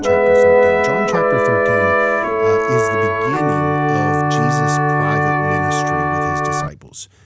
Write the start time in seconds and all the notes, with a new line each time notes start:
0.00 G#3 B3 B4 E5
1.12 E4 D5
2.23 A3 A4 C#5
3.32 D3 F#4 D5